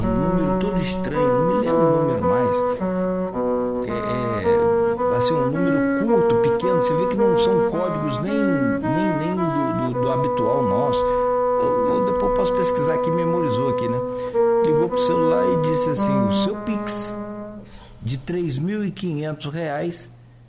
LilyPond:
\new Staff \with { instrumentName = "bassoon" } { \time 4/4 \tempo 4 = 109 fis2 b4 e4 | b4 fis4 b,4 gis4 | ais4 b4 cis'4 ais4 | b4 ais4 gis4 cis'4 |
dis'4 e'4 b2~ | b1~ | b2 ais4 b4~ | b4 g4 gis2 | }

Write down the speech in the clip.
um número todo estranho, não me lembro o número mais é, é, assim, um número curto, pequeno, você vê que não são códigos nem, nem, nem do, do, do habitual nosso. Eu vou, depois posso pesquisar aqui, memorizou aqui, né? Ligou para o celular e disse assim: o seu Pix de R$ reais